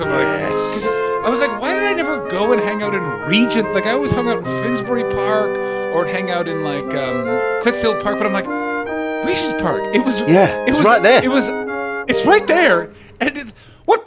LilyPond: <<
  \new Staff \with { instrumentName = "trumpet" } { \time 4/4 \tempo 4 = 149 ais'4 gis'4 c''4 cis''4 | dis''4 f''8 dis''8 cis''8 c''8 ais'4~ | ais'4 c''4 cis''4 dis''4 | d''1~ |
d''4 e''4 f''4 d''4 | dis''4 f''4 g''2 | ais''4 gis''2 f''4 | fis''4 f''4 dis''8. cis''16 b'4 | }
  \new Staff \with { instrumentName = "horn" } { \time 4/4 g'4 dis'4 c''4 ais'4 | gis'1 | g'4 gis'2 g'4~ | g'1 |
b'4 c''2 d''4 | c''4 ais'2.~ | ais'4 c''2 gis'4~ | gis'2 ais'4 gis'4 | }
  \new Staff \with { instrumentName = "trombone" } { \time 4/4 dis'4 c'4 f'2 | dis'4 cis'4 dis'4 f'4 | dis'2 gis8 ais8 c'4 | b1 |
g'2 a'4 g'4~ | g'4 f'4 dis'2~ | dis'2. cis'4 | dis'4 cis'4 ais4 dis'4 | }
  \new Staff \with { instrumentName = "tuba" } { \time 4/4 dis4 gis4 a4 ais4 | c'4 cis'4 gis4 cis4 | dis4 gis4 f4 c4 | g1~ |
g4 c'8 b8 a4 b4 | c'4 d'4 dis'2 | g4 gis2 cis'4 | c'4 cis'4 g4 gis4 | }
>>